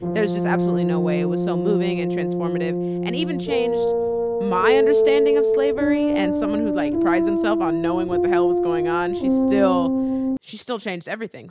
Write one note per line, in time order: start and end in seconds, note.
0.01 3.45 F3
3.45 4.59 A#3
4.59 5.75 A3
5.77 6.92 D4
6.92 8.08 E4
8.11 9.20 F4
9.20 10.35 C4